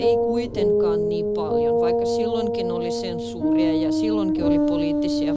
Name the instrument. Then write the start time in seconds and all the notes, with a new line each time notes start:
tuba
0.00 A#3
0.54 G#3
1.47 A#3
3.40 D#4
4.40 D4